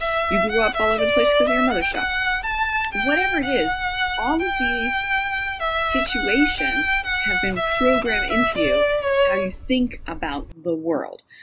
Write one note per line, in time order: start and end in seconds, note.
0.00 0.49 E5
0.49 0.73 F#5
0.73 0.98 E5
0.98 1.47 D5
1.47 1.70 E5
1.70 1.81 F#5
1.81 1.93 G5
1.94 2.42 F#5
2.42 2.91 A5
2.91 3.40 G5
3.42 4.38 F#5
4.38 5.59 G5
5.59 6.08 E5
6.08 6.57 F#5
6.57 7.03 G5
7.03 7.52 F#5
7.55 8.04 E5
8.05 8.29 F#5
8.29 8.54 E5
8.55 9.01 D5
9.01 9.50 C#5